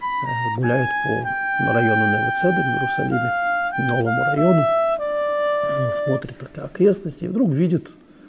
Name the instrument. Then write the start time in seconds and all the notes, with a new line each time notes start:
clarinet
0.00 B5
0.25 A#5
0.61 G#5
1.23 G5
3.10 F5
3.71 G5
4.05 F5
4.35 E5
4.98 D5